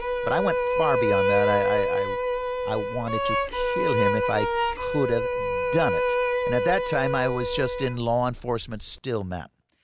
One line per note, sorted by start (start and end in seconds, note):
0.00 3.07 B4
3.07 3.48 C#5
3.52 4.34 B4
4.34 4.75 A#4
4.76 7.97 B4